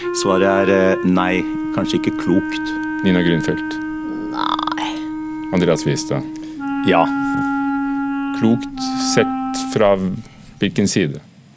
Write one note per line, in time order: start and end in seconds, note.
0.00 1.09 F4
1.11 6.56 D#4
6.56 8.72 C#4
8.72 9.81 C4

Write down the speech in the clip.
Svaret er eh, nei. Kanskje ikke klokt. Nina Grünfeldt. Nei. Andreas Wiestad? Ja. Klokt sett fra hvilken side?